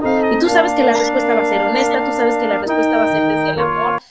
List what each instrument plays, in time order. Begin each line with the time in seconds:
0.00 tuba C4, trombone D#4, horn A4, trumpet F5
0.22 trumpet D#5
0.45 tuba A#3, trombone D4, horn A#4, trumpet F5
2.66 tuba D#4, trombone D#4, trumpet G5
3.10 tuba D#3
3.55 tuba A#3, trombone F4, trumpet C#5